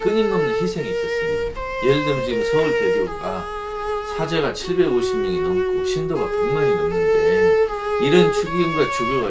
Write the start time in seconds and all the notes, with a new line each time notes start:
0.00 A4
0.77 A#4
1.55 C5
2.30 A#4
3.06 G#4
4.63 F#4
6.15 G#4
6.91 A4
7.68 G#4
8.45 C#5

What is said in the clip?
끊임없는 희생이 있었습니다. 예를 들면 지금 서울 대교구가 사제가 750명이 넘고 신도가 100만이 넘는데 이런 추기경과 주교가